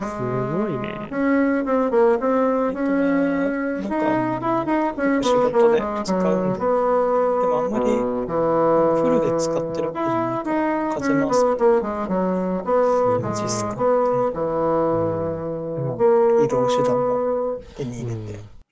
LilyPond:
\new Staff \with { instrumentName = "bassoon" } { \time 4/4 \tempo 4 = 109 gis2 cis'4 c'8 ais8 | c'4 cis'2 dis'4 | e'8 dis'8 cis'8 b8 ais8 gis8 fis4 | b2 b,4 e4~ |
e2 e'4 dis'4 | cis'8 b8 ais8 gis8 fis4 b4 | gis4 b4 e2~ | e4 ais4 b2 | }